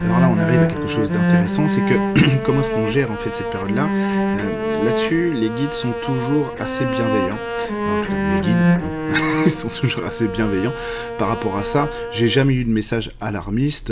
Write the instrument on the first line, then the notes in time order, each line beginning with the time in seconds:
cello
0.00 F3
0.35 E3
0.73 D3
1.09 F3
1.46 G3
2.24 A3
2.94 A#3
3.65 G3
4.40 A3
5.11 A#3
6.58 C4
7.32 A#3
7.68 G#3
8.07 G3
8.43 F3
8.79 D#3
9.51 A#3